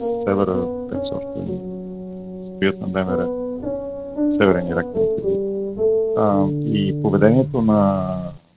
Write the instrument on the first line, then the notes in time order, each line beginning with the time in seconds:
tuba
0.00 A#3
0.52 B3
0.93 C#4
1.46 F#3
3.07 B3
3.63 C#4
4.15 D4
4.43 C#4
4.68 B3
4.94 A3
5.22 G3
5.77 A3
6.30 D3